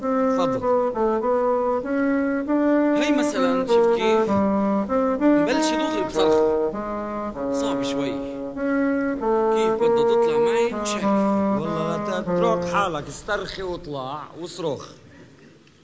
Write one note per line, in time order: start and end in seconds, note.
0.00 0.60 C4
0.60 0.90 B3
0.94 1.20 A3
1.20 1.81 B3
1.83 2.44 C#4
2.45 3.34 D4
3.34 3.65 C4
3.67 3.98 A#3
3.98 4.26 A3
4.26 4.87 G3
4.87 5.18 C4
5.19 5.49 D4
5.50 6.11 D#4
6.13 6.72 D#3
6.72 7.33 G#3
7.33 8.55 C#3
8.55 9.16 C#4
9.20 9.78 A3
9.78 10.70 A#3
10.71 11.00 G#3
11.00 11.61 G3
11.62 12.23 G#3
12.25 12.86 F3